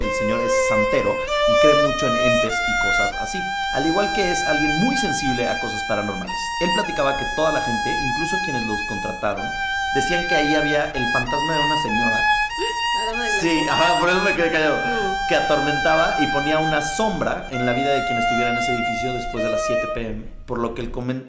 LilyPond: \new Staff \with { instrumentName = "violin" } { \time 4/4 \tempo 4 = 96 c''2 d''4 dis''4 | f''4 g''2.~ | g''2 ais''4 gis''4~ | gis''2. g''4~ |
g''4. gis''8 ais''4 gis''4 | ais''4 gis''8 ais''4 gis''8 g''4~ | g''1 | f''2. dis''4 | }